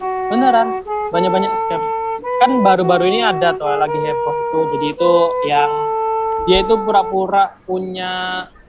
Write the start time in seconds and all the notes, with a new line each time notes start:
0.00 F#4
0.85 G#4
1.10 A4
2.21 B4
2.77 F#4
3.60 G#4
3.84 A#4
4.96 B4
5.51 A4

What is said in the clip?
beneran banyak banyak scam. Kan baru-baru ini ada tuh lagi heboh itu. Jadi itu yang dia itu pura-pura punya